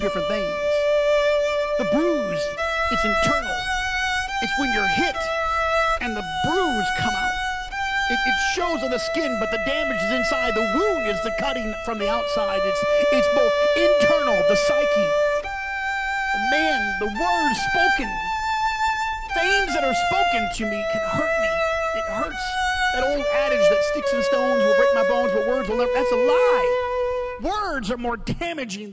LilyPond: \new Staff \with { instrumentName = "violin" } { \time 4/4 \tempo 4 = 70 d''2. e''4 | fis''4 g''4 e''4 fis''4~ | fis''4 g''4 e''2~ | e''2 d''2~ |
d''2 g''2 | a''8 g''8 a''4. g''8 f''4 | e''2 fis''4 d''4 | cis''2 b'2 | }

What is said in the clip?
different things. The bruise, it's internal. It's when you're hit and the bruise come out. It, it, shows on the skin, but the damage is inside. The wound is the cutting from the outside. It's, it's both internal, the psyche, the man, the words spoken. Things that are spoken to me can hurt me. It hurts. That old adage that sticks and stones will break my bones, but words will never, that's a lie. Words are more damaging